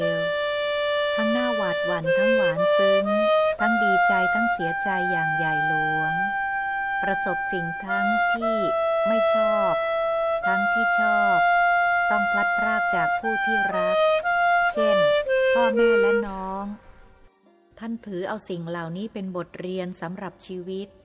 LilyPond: \new Staff \with { instrumentName = "clarinet" } { \time 4/4 \tempo 4 = 118 d''1 | c''4 d''4 dis''4 f''4~ | f''4 g''2.~ | g''2.~ g''8 f''8~ |
f''8 e''2.~ e''8~ | e''8 f''2.~ f''8~ | f''2 g''4 dis''4 | f''4 d''4 c''4 ais'4 | }